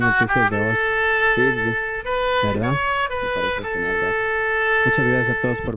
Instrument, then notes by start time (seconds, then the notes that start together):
oboe
0.00 F#4
0.28 G4
0.50 A4
2.04 B4
2.62 C#5
3.09 B4
3.63 A4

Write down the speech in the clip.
noticias de vos, Sí, sí, sí. ¿verdad? Me parece genial, gracias. Muchas gracias a todos por